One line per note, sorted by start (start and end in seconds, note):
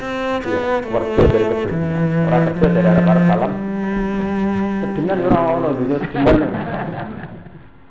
0.00 0.42 C4
0.44 0.83 B3
0.83 1.67 A3
1.70 2.54 E3
2.54 3.38 F3
3.38 5.07 G3
5.10 5.94 C3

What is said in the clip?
iya, kerja dari kedunya, orang kerja dari arah arah salam. Sedengan ya orang orang dunia sedengan.